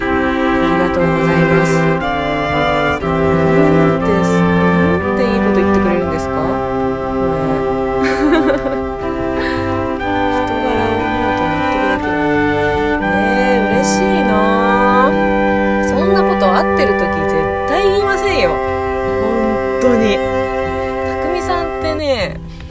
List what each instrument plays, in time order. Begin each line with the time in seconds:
0.00 cello C4, saxophone C4, violin E4, trumpet G4
0.99 cello E3, violin G4, trumpet C5
2.00 cello D3, violin D5, trumpet F5
2.50 saxophone B3
3.00 cello E3, saxophone C4, violin G4, trumpet E5
3.99 cello F3, violin A4, trumpet D5
5.00 cello G3, saxophone B3, violin G4
5.98 cello C3, saxophone C4, trumpet E5
8.98 cello C4, saxophone E4
9.99 cello B3, saxophone D4, trumpet G5
10.48 cello A3
10.99 cello B3, violin B4
11.52 cello C4
11.99 cello D4, violin A4, trumpet F#5
12.99 cello G3, violin B4, trumpet G5
15.99 saxophone G4, trumpet D5
17.99 cello C4, violin C5, trumpet E5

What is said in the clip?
ありがとうございます。なんてなんていいこと言ってくれるんですか？これ。人柄を思うと納得できるお名前。えー、嬉しいなそんなこと会ってる時絶対言いませんよ。本当に。匠さんってね